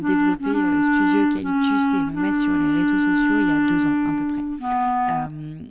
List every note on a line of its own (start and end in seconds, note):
0.00 0.35 D4
0.39 0.52 C#4
0.52 1.40 D4
1.40 2.11 C#4
2.12 4.59 D4
4.59 5.27 B3